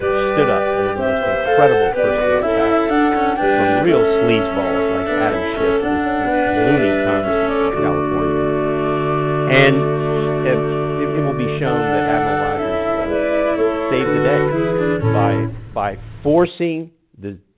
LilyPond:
<<
  \new Staff \with { instrumentName = "flute" } { \time 4/4 \tempo 4 = 124 d''2 e''4 f''8 fis''8 | d''4 e''4 fis''4 g''4 | e''1 | fis''2 e''4. d''8~ |
d''1~ | d''1 | fis''2 e''4 d''4 | cis''4 b'2 a'4 | }
  \new Staff \with { instrumentName = "clarinet" } { \time 4/4 b'2 c''2 | b'4 a'2 b'4 | a'1~ | a'4 b'2 a'4 |
fis'1~ | fis'1 | a'2. b'4 | a'2 gis'4 e'4 | }
  \new Staff \with { instrumentName = "cello" } { \time 4/4 g'2. a'4 | g'8 fis'8 e'4 d'8 cis'8 d'4 | cis'2~ cis'8 d'8 e'8 cis'8 | d'2. cis'4 |
a1~ | a1 | d'2 e'2~ | e'4 fis'4 e'8 d'8 cis'4 | }
  \new Staff \with { instrumentName = "tuba" } { \time 4/4 g2 c'8 b8 a4 | b4 cis'4 d'4 g4 | a2~ a8 b8 cis'8 a8 | d'8 cis'8 b8 a8 g4 a4 |
d1~ | d1 | d'2 cis'4 gis4 | a4 d4 e4 a,4 | }
>>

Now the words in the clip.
stood up under the most incredible personal attacks from real sleazeballs like Adam Schiff, this this loony congressman from California. And uh, it, it, will be shown that Admiral Rogers uh, saved the day by by forcing the